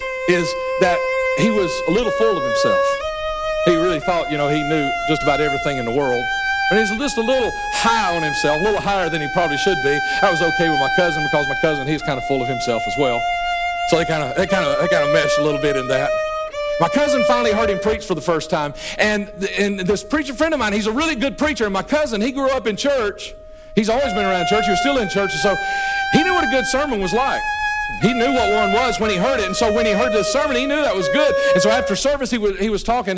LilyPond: \new Staff \with { instrumentName = "violin" } { \time 4/4 \tempo 4 = 60 c''2 cis''4 dis''4 | f''2 g''4 gis''4~ | gis''4 g''2. | f''2~ f''8 d''4 dis''8~ |
dis''8 d''4. dis''2~ | dis''1 | f''4 g''2 gis''4 | f''4 dis''2 cis''4 | }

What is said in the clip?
is that he was a little full of himself. He really thought, you know, he knew just about everything in the world. And he's just a little high on himself, a little higher than he probably should be. I was okay with my cousin because my cousin, he's kind of full of himself as well. So they kind of, they kind of, they kind of meshed a little bit in that. My cousin finally heard him preach for the first time. And, and this preacher friend of mine, he's a really good preacher. And my cousin, he grew up in church. He's always been around church. He was still in church. and So he knew what a good sermon was like. He knew what one was when he heard it. And so when he heard this sermon, he knew that was good. And so after service, he was, he was talking.